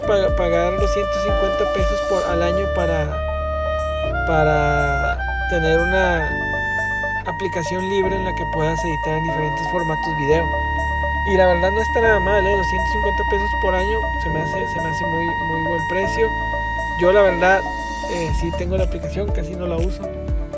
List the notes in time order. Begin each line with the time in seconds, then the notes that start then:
0.00 D5
3.09 D#5
4.11 F5
5.17 G5
6.18 A5
7.25 A#5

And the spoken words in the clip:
Pagar los 150 pesos por, al año para, para tener una, aplicación libre en la que puedas editar en diferentes formatos video. Y la verdad no está nada mal, ¿eh? 250 pesos por año se me hace, se me hace muy, muy buen precio. Yo la verdad eh, sí tengo la aplicación, casi no la uso.